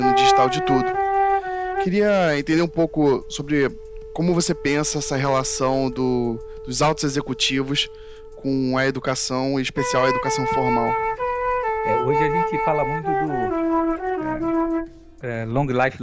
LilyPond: \new Staff \with { instrumentName = "flute" } { \time 4/4 \tempo 4 = 129 g'4 fis'4 g'4 fis'8. g'16 | a'1~ | a'1~ | a'1~ |
a'1~ | a'4 b'4 a'2 | b'4 a'2. | g'8 fis'8 e'4 fis'8 dis'8 e'4 | }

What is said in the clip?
no Digital de Tudo. Queria entender um pouco sobre como você pensa essa relação do, dos altos executivos com a educação, em especial a educação formal. É, hoje a gente fala muito do é, é, long life